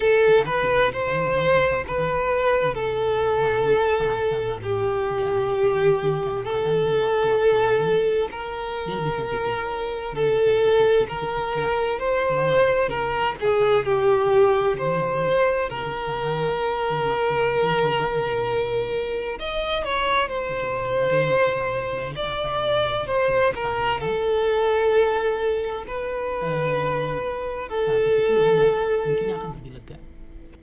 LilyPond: \new Staff \with { instrumentName = "violin" } { \time 4/4 \tempo 4 = 65 a'8 b'8 c''4 b'4 a'4~ | a'4 g'2 a'4~ | a'4 ais'2 a'4 | ais'4 c''4 ais'8 gis'8 g'4 |
c''4 ais'2.~ | ais'4 dis''8 cis''8 c''2 | d''4 c''8 ais'8 a'2 | b'2 a'2 | }